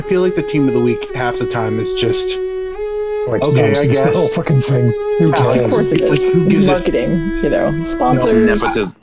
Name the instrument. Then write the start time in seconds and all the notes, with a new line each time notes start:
viola
0.00 G#4
1.09 F#4
2.74 G#4
3.32 A4
4.44 G#4
5.53 F#4
6.65 E4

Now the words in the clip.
feel like the team of the week half the time is just Oh, it's Okay, I guess. the whole fucking thing. Who Yeah, cares? Of course it Like, who It's gives a- marketing, you know, It's sponsors. nepotism.